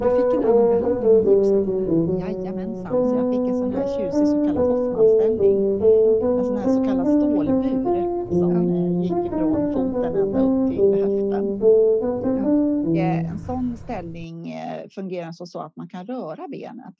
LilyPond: \new Staff \with { instrumentName = "tuba" } { \time 4/4 \tempo 4 = 145 b4 ais4 b8 a8 g4 | fis8 e8 fis2 b4~ | b4 cis'4 d'4 b4 | a4 g4 a4 b4 |
c'4 d'4 c'4 f'4 | f2 f'8 dis'8 d'8 c'8 | b8 g8 c'4 g2 | a4 b8 c'8 d'4 e4 | }